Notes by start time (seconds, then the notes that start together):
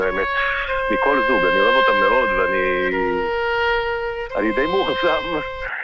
0.00 C#5
0.67 C5
2.92 A#4
4.30 C5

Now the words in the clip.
האמת, מכל זוג, אני אוהב אותם מאוד ואני אני די מאוכזב